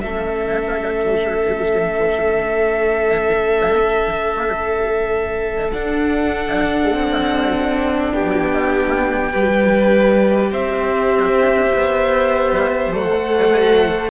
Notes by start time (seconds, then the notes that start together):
0.00 A3 C#4 A4 E5
5.72 D4 F#5
6.94 C4
8.13 B3 G4 G5
9.31 G3 G4 B4
10.50 C4 C5 E5
11.74 B3
12.92 A3 A4 F#5